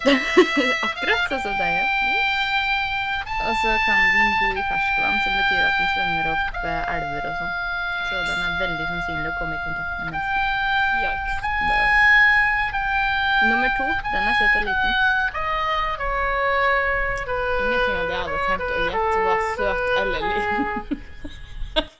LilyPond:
\new Staff \with { instrumentName = "oboe" } { \time 4/4 \tempo 4 = 92 e''4. f''8 g''2~ | g''4 a''2 g''4~ | g''2 f''2~ | f''2.~ f''8 g''8~ |
g''4. gis''2 g''8~ | g''4. gis''4 fis''4 dis''8~ | dis''8 cis''2 b'4. | cis''8 b'8 a'4 b'4 gis'4 | }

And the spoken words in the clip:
Akkurat sånn som deg, ja. Yes. Og så kan den bo i ferskvann, som betyr at den svømmer opp eh, elver og sånn. Så den er veldig sannsynlig å komme i kontakt med mennesker. Yikes. Nummer to, den er søt og liten. Ingenting av det jeg hadde tenkt å gjette var søt eller liten.